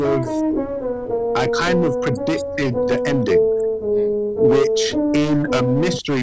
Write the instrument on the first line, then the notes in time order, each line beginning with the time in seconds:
tuba
0.03 E4
0.26 D#4
0.56 C#4
0.81 B3
1.09 A#3
1.66 B3
2.16 C#4
2.73 B3
3.28 A3
3.81 G#3
4.36 A3
4.92 D4
5.47 B3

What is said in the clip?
of I kind of predicted the ending, which in a mystery